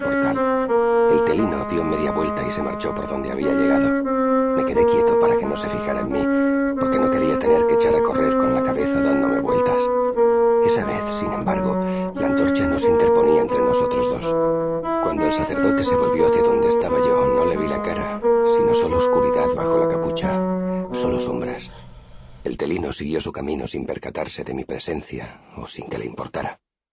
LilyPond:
\new Staff \with { instrumentName = "bassoon" } { \time 4/4 \tempo 4 = 89 cis'8 c'8 ais4 gis2~ | gis4 cis'4 c'4 ais4 | gis4 cis'4 c'4 ais4 | c'4 cis'4 b4 ais4 |
gis4 fis4 cis'4 ais4 | b4 e4 e'8 dis'8 cis'8 b8 | ais4 b4 gis4 ais4 | b4 e4 fis4 b,4 | }